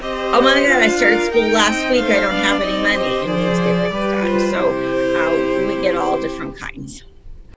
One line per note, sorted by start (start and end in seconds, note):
0.00 0.62 C4
0.00 0.66 G4
0.00 0.98 C5
0.00 0.66 D#5
0.62 1.27 D4
0.62 1.31 F4
0.62 1.32 F5
0.98 1.61 A#4
1.29 1.61 D#4
1.29 2.29 D#4
1.29 1.94 G5
1.61 1.97 C4
1.61 1.93 D#5
1.94 2.28 A3
1.94 2.29 C5
1.94 2.60 F5
2.28 2.60 B3
2.28 2.62 D4
2.28 2.91 D5
2.61 3.24 C4
2.61 2.94 D#4
2.61 3.26 D#5
2.91 3.27 G4
2.91 3.89 C5
3.24 3.90 F3
3.24 3.91 G#4
3.24 4.24 D5
3.90 4.54 G3
3.90 4.21 G4
3.90 4.58 B4
4.21 4.54 F4
4.21 6.52 C5
4.54 6.50 C3
4.54 6.51 E4
4.54 6.54 G4